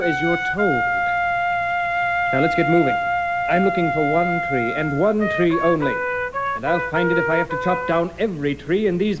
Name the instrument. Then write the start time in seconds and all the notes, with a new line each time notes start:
trumpet
0.00 F#5
0.57 F5
5.19 D#5
5.50 C#5
5.80 B4
6.32 C#5
6.65 B4
6.93 A#4
7.49 B4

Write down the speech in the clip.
as you're told. Now let's get moving. I'm looking for one tree, and one tree only. And I'll find it if I have to chop down every tree in these